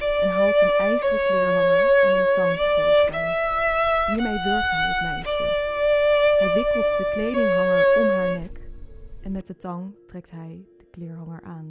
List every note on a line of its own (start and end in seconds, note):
0.00 1.01 D5
1.01 2.56 C#5
2.56 3.09 D5
3.12 4.17 E5
4.18 5.23 F#5
5.25 7.33 D5
7.33 8.38 C#5